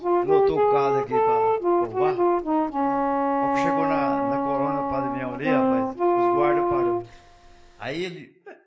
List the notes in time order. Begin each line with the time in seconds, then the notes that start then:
0.00 F4
0.25 G4
0.51 G#4
1.10 A4
1.59 F4
1.91 F#4
2.14 F4
2.43 D#4
2.69 C#4
5.40 C4
5.95 F4